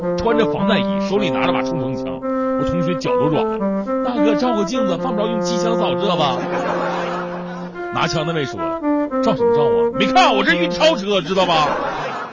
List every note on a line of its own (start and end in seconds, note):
0.00 0.27 F3
0.27 0.55 D3
0.57 1.12 G3
1.12 2.20 C3
2.20 3.03 C4
3.04 3.31 B3
3.31 3.58 A3
3.58 3.84 G3
3.84 4.12 C4
4.14 4.42 D4
4.42 4.70 E4
4.73 4.96 C4
4.96 7.71 F3
7.73 8.55 F4
8.56 8.80 E4
8.80 9.08 D4
9.09 9.37 C4
9.37 9.91 A#3
9.91 10.46 C4
10.47 11.02 F3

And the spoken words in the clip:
穿着防弹衣，手里拿着把冲锋枪。我同学脚都软了。大哥，照个镜子，犯不着用机枪扫射吧？拿枪那位说了：“照什么照啊？没看我这运钞车，知道吧？”